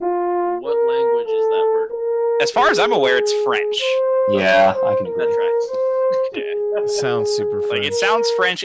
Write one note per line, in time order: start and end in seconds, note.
0.01 0.64 F4
0.65 1.25 A#4
1.25 1.88 A4
1.90 2.53 A#4
2.54 3.79 G#4
3.79 4.42 C5
4.44 4.74 C#5
4.74 5.04 C5
5.04 5.68 A#4
5.68 6.31 C5
6.32 7.88 G#4
7.88 8.51 A#4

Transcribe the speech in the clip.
What language is that word? As far as I'm aware, it's French. Yeah, I can agree. That tracks. sounds super Like French. it sounds French.